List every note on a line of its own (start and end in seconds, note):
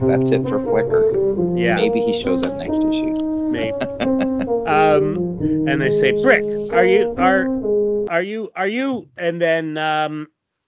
0.00 0.44 C3
0.44 0.66 C4
0.66 0.88 A#3
0.89 1.11 A3
1.12 1.35 G3
1.37 1.77 F3
1.77 2.22 A#3
2.24 2.43 C4
2.43 2.66 C#4
2.68 3.55 D#4
3.55 4.00 C#4
4.03 4.47 C4
4.47 4.69 A#3
4.69 4.91 G#3
4.92 5.14 G3
5.14 5.36 F3
5.39 5.81 D#3
5.81 6.70 G#3
6.71 7.16 A#3
7.17 7.62 C4
7.62 8.06 G#3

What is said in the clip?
That's it for Flicker. Yeah, Maybe he shows up next issue. maybe. um, and they say, "Brick, are you are are you are you?" And then um,